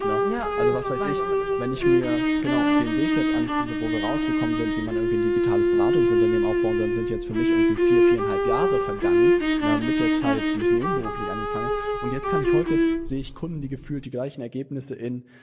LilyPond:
\new Staff \with { instrumentName = "viola" } { \time 4/4 \tempo 4 = 147 g'4 gis'4 g'2~ | g'8 f'8 dis'4 d'4 dis'4~ | dis'8 d'8 dis'2. | f'1~ |
f'2 e'4 f'4 | g'2 f'4 dis'8 d'8 | dis'4 cis'8 dis'8 f'8 g'8 gis'4~ | gis'2 g'8 f'8 e'4 | }